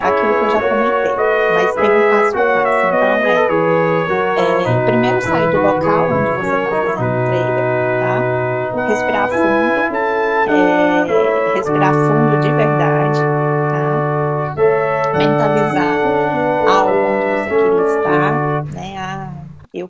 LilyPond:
<<
  \new Staff \with { instrumentName = "trumpet" } { \time 4/4 \tempo 4 = 103 cis''2 dis''4 e''4 | fis''8 e''8 dis''4 cis''2 | b'2 cis''2 | b'2. fis''4 |
gis''4 a''4 fis''4 e''4 | d''1~ | d''4 e''4 fis''2~ | fis''4 e''4. d''4. | }
  \new Staff \with { instrumentName = "horn" } { \time 4/4 gis'4 cis''4 b'2 | cis''4. b'4. ais'4 | fis'4 b'2 ais'4 | fis'2. b'4~ |
b'4 a'4. d''8 cis''4 | a'1~ | a'4 cis''4 d''4 a'4 | b'2 a'2 | }
  \new Staff \with { instrumentName = "trombone" } { \time 4/4 e'4 fis'2 gis'4 | fis'4. gis'16 a'16 gis'4 fis'8 e'8 | dis'4 e'8 fis'8 gis'8 e'8 cis'8 dis'16 e'16 | dis'1 |
e'2 d'4 e'4 | fis'1~ | fis'4 a'2 d'4~ | d'2 cis'4 fis'4 | }
  \new Staff \with { instrumentName = "tuba" } { \time 4/4 cis'8 b8 ais4 a4 gis4 | ais4 b4 e4 fis4 | b,4 e8 dis8 e8 cis8 fis4 | b,2. b4 |
e'4 cis'4 d'4 a4 | d1~ | d4 a4 d4 d'8 cis'8 | b8 a8 g4 a4 d4 | }
>>